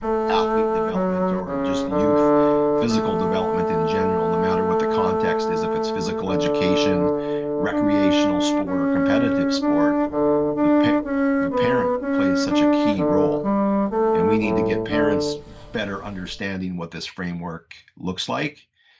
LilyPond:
\new Staff \with { instrumentName = "bassoon" } { \time 4/4 \tempo 4 = 125 a2 fis4 cis4 | d2 a2~ | a1~ | a4 d2. |
d'2 cis'2 | d'4 d4 d'4 cis'4 | b4 cis'4 d'4 d4 | g4 a4 a,4 d4 | }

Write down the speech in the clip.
athlete development or just youth physical development in general, no matter what the context is, if it's physical education, recreational sport, or competitive sport, the pa- the parent plays such a key role. And we need to get parents better understanding what this framework looks like